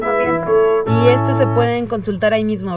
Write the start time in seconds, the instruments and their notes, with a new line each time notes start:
0.00 tuba G#3, trombone E4, horn B4, trumpet E5
0.23 tuba E3
0.45 tuba A3, horn A4, trumpet C#5
0.85 tuba A2, trombone C#4, horn E4, trumpet A4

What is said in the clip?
noviembre. Y estos se pueden consultar ahí mismo,